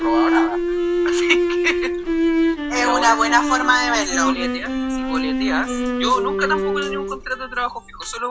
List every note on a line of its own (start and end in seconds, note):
0.00 0.50 E4
0.50 2.03 F4
2.06 2.56 E4
2.56 4.09 D4
4.09 4.34 C4
4.35 4.61 B3
4.64 5.65 C4
5.65 6.14 B3
6.14 7.16 G3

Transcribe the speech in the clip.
robado nada. Así que Es una buena si- forma de si verlo. boleteas, si boleteas, yo nunca tampoco he tenido un contrato de trabajo fijo, solo